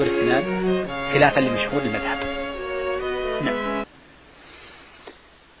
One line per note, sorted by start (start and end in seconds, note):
0.00 0.40 C#4
0.00 0.43 F4
0.00 0.43 G#4
0.00 0.63 C#5
0.40 0.82 F#3
0.40 0.86 F#4
0.40 0.64 A#4
0.64 0.85 C5
0.64 0.85 D#5
0.85 1.28 C#3
0.85 2.54 G#4
0.85 1.28 C#5
0.85 1.27 F5
1.27 1.72 G#3
1.27 1.71 C5
1.27 1.69 D#5
1.69 2.57 C#4
1.69 2.99 C#5
1.69 2.55 F5
2.54 3.00 A#3
2.54 3.40 F#4
2.54 3.00 C#5
2.99 3.22 B3
2.99 3.84 B4
2.99 3.42 D#5
3.22 3.43 A3
3.41 3.84 G#3
3.41 3.62 B3
3.41 3.84 E5
3.63 3.84 C#4